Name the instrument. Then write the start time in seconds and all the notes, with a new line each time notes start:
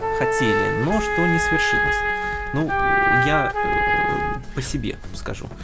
oboe
0.00 A4
0.87 G#4
2.67 G4
3.53 G#4